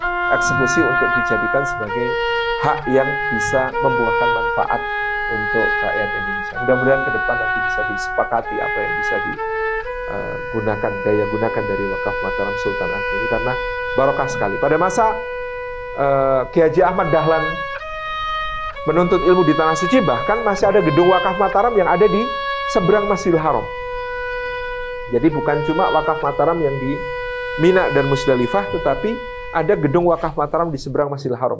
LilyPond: \new Staff \with { instrumentName = "oboe" } { \time 4/4 \tempo 4 = 64 f'2 ais'4 gis'4 | ais'4 gis'2 fis'4~ | fis'4 gis'4 a'8 b'4.~ | b'1~ |
b'2 cis''4 dis''4 | cis''2 c''4 cis''4~ | cis''4 b'2 ais'4 | b'1 | }